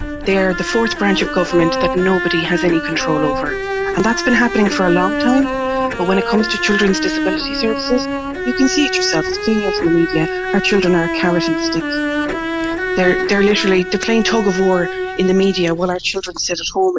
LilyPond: \new Staff \with { instrumentName = "cello" } { \time 4/4 \tempo 4 = 122 d'8 dis'8 f'4 dis'8 d'8 c'4 | f'4 dis'8 d'8 c'4 g'4 | f'4 g'8 d'4. c'4 | ais4 f'4 dis'4 cis'4~ |
cis'4 fis'2 gis'4 | fis'2 e'2 | d'4 e'4 fis'4 g'8 e'8 | fis'1 | }